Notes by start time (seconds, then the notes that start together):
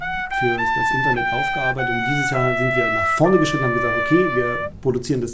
0.00 F#5
0.30 G5
0.57 A5
1.16 G5
1.77 F#5
2.33 E5
3.24 D5